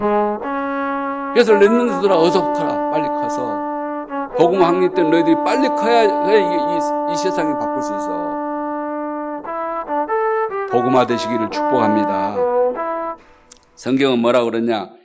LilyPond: \new Staff \with { instrumentName = "trombone" } { \time 4/4 \tempo 4 = 146 gis4 cis'2~ cis'8 d'8 | e'8 cis'8 d'2.~ | d'2 cis'8 b8 cis'4 | d'1~ |
d'1~ | d'2. e'4 | d'8 a'4 g'8 fis'4 e'4 | d'2 b4 e'4 | }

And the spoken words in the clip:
그래서 랩런트들아, 어서 커라. 빨리 커서. 복음 확립된 너희들이 빨리 커야, 이, 이, 이 세상이 바꿀 수 있어. 복음화 되시기를 축복합니다. 성경은 뭐라 그러냐?